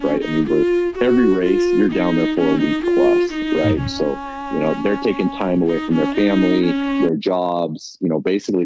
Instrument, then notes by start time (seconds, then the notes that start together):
viola
0.00 C#4
0.21 D#4
0.47 F4
0.94 F#4
1.42 F4
1.91 D#4
2.37 C#4
2.58 D#4
2.82 F4
3.29 D#4
3.76 C#4
5.68 D#4
5.91 C#4
6.14 D#4
6.62 C#4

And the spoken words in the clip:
Right? I mean, we're every race you're down there for a week plus, right? Mm-hmm. So you know they're taking time away from their family, their jobs, you know, basically